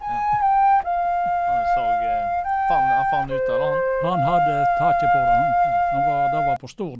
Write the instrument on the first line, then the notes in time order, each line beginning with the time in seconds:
flute
0.00 G#5
0.41 G5
0.83 F5
2.43 G5
3.29 C5
4.11 F5